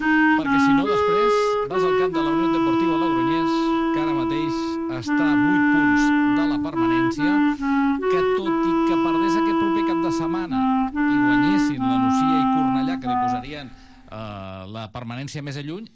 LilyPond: \new Staff \with { instrumentName = "clarinet" } { \time 4/4 \tempo 4 = 143 dis'4 cis'4 gis'2 | fis'4 e'2.~ | e'1 | d'1 |
e'4 d'4 cis'4 fis'4 | e'1~ | e'4 c'4 d'2 | c'2. b4 | }